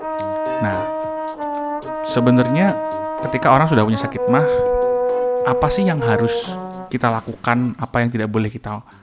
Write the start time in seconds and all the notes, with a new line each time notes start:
0.00 D#4
1.37 D4
1.83 D#4
3.90 C#4
4.13 B3
5.97 A#3
6.46 F#3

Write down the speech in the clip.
Nah sebenarnya ketika orang sudah punya sakit mah, apa sih yang harus kita lakukan, apa yang tidak boleh kita